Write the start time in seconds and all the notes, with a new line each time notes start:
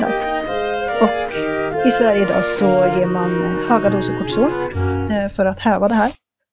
0.00 A#3 G4 D#5 G5
0.23 D#4
0.46 G#3 C5 F5
0.78 C5
0.86 A#3 A#4 D5
1.07 G#4
1.29 D#3 G4 A#4 D#5
1.69 A3 F4 F5
1.76 C5
2.13 A#3 A#4 D5
2.57 D3 A#3 F5
2.80 F4
2.99 D#3 D#4 F#4 A#4
3.20 F3
3.42 F#3
3.85 B2 G#4
4.27 C#3 C#4 F4
4.49 B3
4.71 F#2 A#3 C#4 F#4